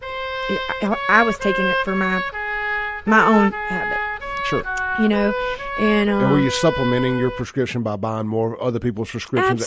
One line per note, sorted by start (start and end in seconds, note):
0.01 0.90 C5
0.90 1.37 C#5
1.39 1.86 C5
1.86 2.32 C#5
2.32 3.02 G#4
3.06 3.51 A4
3.51 4.20 G#4
4.20 4.63 C#5
4.63 5.10 F#4
5.11 5.58 B4
5.58 6.04 C#5
6.06 7.44 B4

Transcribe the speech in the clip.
it, I, I was taking it for my my own habit, Sure. you know, and um, And were you supplementing your prescription by buying more other people's prescriptions?